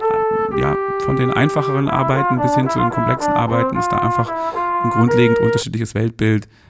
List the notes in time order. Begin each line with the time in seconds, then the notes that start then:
0.00 A4
0.51 G4
1.87 E4
2.15 F4
2.37 D4
2.65 E4
2.78 F4
2.91 E4
3.19 D4
3.49 C4
3.74 F4
4.26 E4
4.54 F4
5.07 A#4